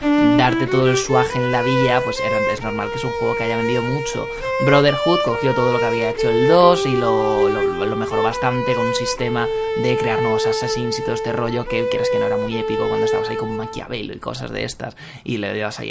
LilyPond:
\new Staff \with { instrumentName = "violin" } { \time 4/4 \tempo 4 = 139 d'4 e'8 fis'8 g'8 a'8 b'4~ | b'4 c''4 ais'2~ | ais'2~ ais'16 c''4 d''8.~ | d''16 ais'2 a'4 g'8.~ |
g'2~ g'8. a'8 b'8.~ | b'4~ b'16 a'2~ a'8.~ | a'2. b'4~ | b'4 a'2. | }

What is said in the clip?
darte todo el suaje en la villa, pues era, es normal que es un juego que haya vendido mucho. Brotherhood cogió todo lo que había hecho el 2 y lo, lo, mejoró bastante con un sistema de crear nuevos assassins y todo este rollo que quieres que no era muy épico cuando estabas ahí con Maquiavelo y cosas de estas y le dabas ahí